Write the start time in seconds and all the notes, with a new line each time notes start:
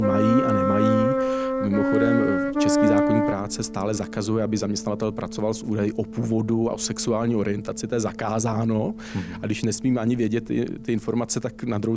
0.00 C4
1.70 C#4
2.53 D4
3.37 A3